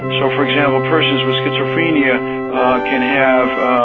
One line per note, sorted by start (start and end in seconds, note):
0.00 1.89 C3
0.00 2.53 C4
0.00 3.78 G4
0.00 2.54 E5
1.93 2.54 C4
2.54 3.16 B3
2.54 3.17 D4
2.54 3.18 G5
3.16 3.78 C4
3.16 3.78 E5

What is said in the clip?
So, for example, persons with schizophrenia uh, can have uh,